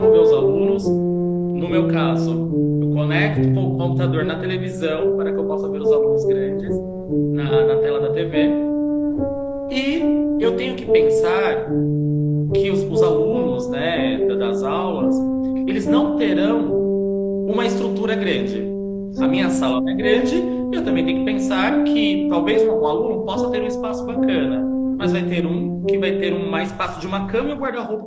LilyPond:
\new Staff \with { instrumentName = "tuba" } { \time 4/4 \tempo 4 = 72 a8 g8 f4 e4 d4 | c4 fis4 g4 a8 g8 | fis8 d8 a4 d'4 cis'4 | d'8 fis8 a4 d4 g8 a8 |
b8. c'16 g4 c'4 d'4 | g2. c'4 | b4 c'4 d'4 a4 | b4 c'4 f4 g4 | }